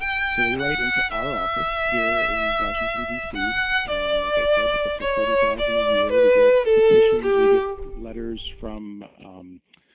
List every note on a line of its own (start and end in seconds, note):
0.00 0.56 G5
0.59 1.10 F#5
1.10 3.32 E5
3.34 3.87 F#5
3.87 4.98 D5
5.01 5.56 C#5
5.58 6.09 D5
6.09 6.65 B4
6.65 7.20 A4
7.22 7.78 G4